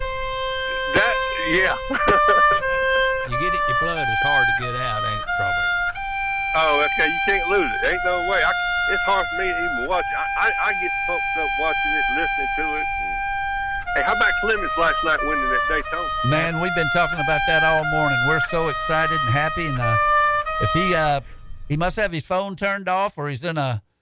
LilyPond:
\new Staff \with { instrumentName = "oboe" } { \time 4/4 \tempo 4 = 91 c''2. d''4 | c''4 d''4 g''4 dis''4 | f''4 g''2. | f''2. g''4~ |
g''1~ | g''4 f''4 dis''4 d''4 | dis''4 f''4 g''4 f''4 | dis''2 d''4 dis''4 | }